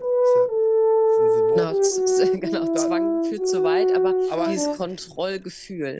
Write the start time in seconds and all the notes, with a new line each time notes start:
0.00 B4
0.48 A4
1.69 G4
1.90 F#4
2.41 E4
3.36 F#4
4.32 E4
4.55 D4